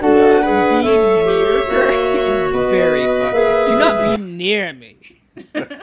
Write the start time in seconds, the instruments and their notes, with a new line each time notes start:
0.00 tuba D4, clarinet F#4, viola A4, flute F#5
0.42 clarinet G#4, viola B4
0.82 tuba A3, clarinet A4, viola C#5, flute E5
1.24 clarinet G4
1.66 tuba A#3, clarinet F#4
2.52 tuba B3, viola B4, flute D#5
3.31 tuba A#3, clarinet G#4, flute E5
3.75 tuba G#3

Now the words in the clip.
Yeah. Uh, be near her is very funny. Do not be near me.